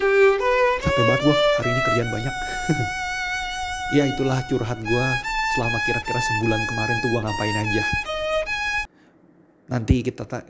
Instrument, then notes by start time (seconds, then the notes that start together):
violin
0.00 G4
0.39 B4
0.81 C#5
1.20 D5
1.62 E5
2.01 F#5
4.84 G#5
5.23 A5
5.62 G#5
6.05 A5
6.42 G#5
7.27 A#5
7.64 G#5
8.05 D#5
8.46 G#5